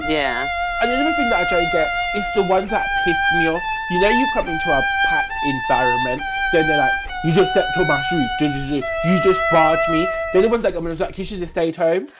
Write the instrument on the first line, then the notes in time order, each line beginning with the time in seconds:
violin
0.00 F5
2.68 G5
3.55 A5
4.45 G5
5.29 A5
6.18 G5
7.08 F#5
8.80 E5